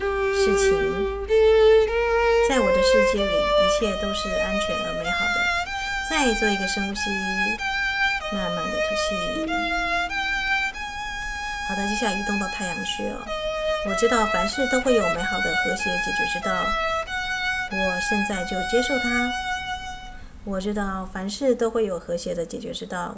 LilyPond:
\new Staff \with { instrumentName = "violin" } { \time 4/4 \tempo 4 = 95 g'2 a'4 ais'4 | c''4 d''4 dis''2 | f''4 g''2 gis''4 | g''4 dis''2 f''4 |
g''4 gis''2.~ | gis''4 dis''4 e''4 fis''8 dis''16 e''16 | fis''4 gis''4 e''4 fis''4 | gis''4 fis''2. | }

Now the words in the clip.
事情。在我的世界里，一切都是安全而美好的。再做一个深呼吸，慢慢的吐气。好的，接下来移动到太阳穴哦。我知道凡事都会有美好的和谐解决之道。我现在就接受它。我知道凡事都会有和谐的解决之道。